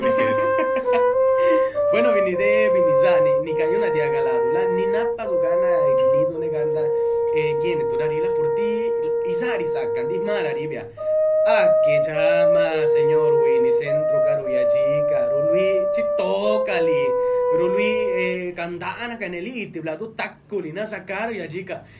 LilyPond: \new Staff \with { instrumentName = "horn" } { \time 4/4 \tempo 4 = 104 c''4. b'8 c''4 d''4 | c''2 ais'2~ | ais'4 c''2 ais'4~ | ais'1~ |
ais'2. dis''4~ | dis''4 d''4 ais'2 | dis''4 d''2.~ | d''8 c''8 b'2. | }